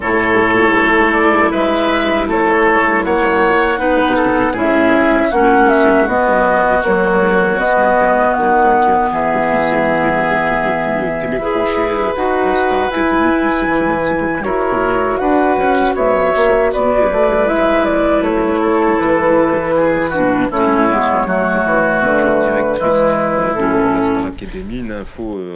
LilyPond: <<
  \new Staff \with { instrumentName = "flute" } { \time 4/4 \tempo 4 = 79 cis''4. d''8 e''4 cis''4 | fis''2 e''4 fis''8 e''8 | dis''4 cis''4 dis''4 fis''4 | e''1 |
fis''4 gis''2 cis''4 | fis''4 e''4 d''4 e''8 d''8 | cis''4 b'2 cis''4~ | cis''4 b'2 a'4 | }
  \new Staff \with { instrumentName = "oboe" } { \time 4/4 a'2 b'4 a'4 | cis''4 b'8 a'8 gis'4 fis'4~ | fis'1 | gis'2. b'4~ |
b'2. ais'4 | b'4 cis''4 b'2~ | b'8 a'4. gis'8 fis'8 e'4 | fis'2 e'2 | }
  \new Staff \with { instrumentName = "clarinet" } { \time 4/4 e'1~ | e'4 dis'4 e'4 cis'4 | b4 fis4 b2~ | b2. gis'4 |
fis'4 e'2 fis'4~ | fis'2. e'4~ | e'2~ e'8 d'8 cis'8 b8 | a2 gis4 cis'4 | }
  \new Staff \with { instrumentName = "bassoon" } { \time 4/4 a,4 a4 gis4 a4 | ais4 b4 cis'4 ais4 | b4 ais4 b4 dis4 | e2. e'4 |
dis'4 e'4 e4 e'4 | d'8 cis'8 b8 ais8 b8 a8 gis4 | a4 e2 a8 gis8 | fis8 e8 d4 e4 a,4 | }
>>